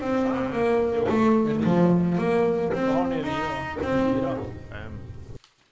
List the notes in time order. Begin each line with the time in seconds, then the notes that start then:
0.00 C4
0.52 A#3
1.09 A3
1.64 F3
2.18 A#3
2.72 C4
3.23 D#4
3.82 C4